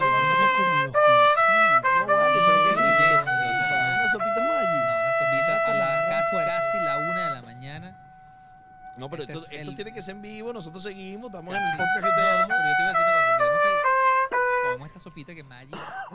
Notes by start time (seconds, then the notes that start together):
0.00 C5
0.94 D5
1.36 E5
1.83 C5
2.07 D5
2.75 E5
3.25 F#5
4.18 E5
7.38 F#5
11.53 G5
11.78 F#5
12.02 E5
12.49 F#5
12.93 E5
13.39 D5
13.83 C5
14.32 B4